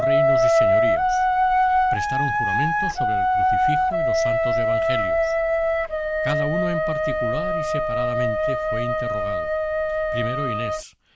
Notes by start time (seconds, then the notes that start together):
0.00 E5
0.96 F#5
1.94 G#5
2.95 F#5
3.90 E5
5.89 D#5